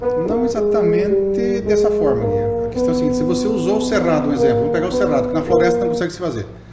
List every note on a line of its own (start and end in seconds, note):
0.01 0.29 B3
0.29 0.55 A#3
0.55 1.07 G#3
1.07 1.62 G3
1.64 2.19 G#3
2.20 2.74 A#3
2.74 4.36 B3
4.36 4.90 A#3
4.91 5.45 B3
5.48 6.01 A#3